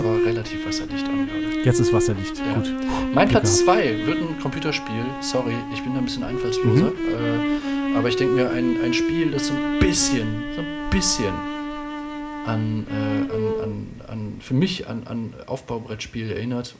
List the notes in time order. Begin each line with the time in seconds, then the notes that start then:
0.00 F4
0.45 D#4
0.88 C#4
1.27 D#4
1.69 F4
2.17 D#4
2.36 C#4
2.56 C4
3.42 F4
3.83 D#4
4.27 C#4
6.29 F#4
6.97 E4
7.18 D4
7.61 C#4
8.04 F#4
8.47 E4
9.33 D4
9.97 C#4
10.18 D4
12.88 C#4
13.28 A3